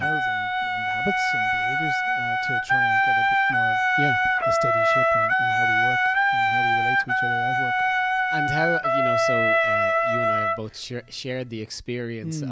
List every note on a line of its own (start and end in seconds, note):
0.00 2.65 F#5
2.68 3.53 G5
3.53 4.41 F#5
4.41 5.29 E5
5.29 6.15 F#5
6.15 7.03 G5
7.07 8.83 F#5
8.83 10.60 E5